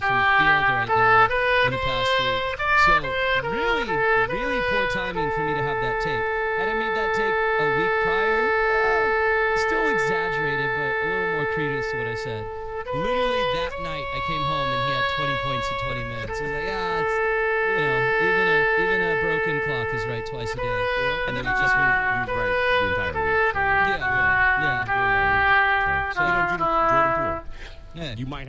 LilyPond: \new Staff \with { instrumentName = "oboe" } { \time 4/4 \tempo 4 = 70 g'4 a'8 b'8 c''4 d''8 c''8 | ais'8 a'8 b'4 a'2~ | a'1~ | a'2. b'4 |
cis''2. a'4~ | a'1 | b'4 fis'4 b'4 a'8 g'8 | fis'4 g'4. f'8 e'4 | }